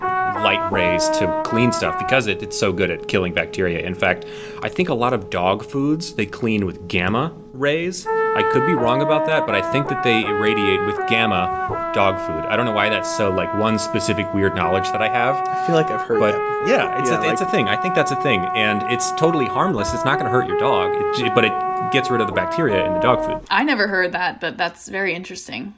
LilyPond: \new Staff \with { instrumentName = "trombone" } { \time 4/4 \tempo 4 = 82 fis'8 e'8 dis'4 e'8 fis'8 gis'4~ | gis'1~ | gis'2. a'4 | dis'4 e'8 fis'8 gis'4 fis'4 |
e'1 | fis'2 gis'4 fis'4~ | fis'2. e'8 fis'8 | gis'4 fis'4. e'8 dis'4 | }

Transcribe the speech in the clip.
light rays to clean stuff because it, it's so good at killing bacteria. In fact, I think a lot of dog foods they clean with gamma rays. I could be wrong about that, but I think that they irradiate with gamma dog food. I don't know why that's so like one specific weird knowledge that I have. I feel like I've heard But that before. yeah, it's, a, it's a thing. I think that's a thing, and it's totally harmless. It's not going to hurt your dog, it, but it gets rid of the bacteria in the dog food. I never heard that, but that's very interesting.